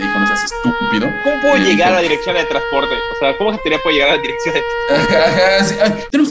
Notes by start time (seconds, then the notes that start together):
0.00 G#4
0.50 A#4
1.00 G#4
2.05 A#4
3.55 C5
4.06 A#4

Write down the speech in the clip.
dijo no seas estúpido. ¿Cómo puedo Le llegar dijo- a la dirección de transporte? O sea, ¿cómo se teoría puede llegar a la dirección de transporte? Ajá, ajá, sí. Ay, tenemos